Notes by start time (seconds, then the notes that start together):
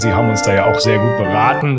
0.00 D4 A4 F5
0.23 C4
0.41 A#3 D5
0.62 A3
0.82 G3 G4 A#5
1.23 D3 F#4 A5
1.44 C5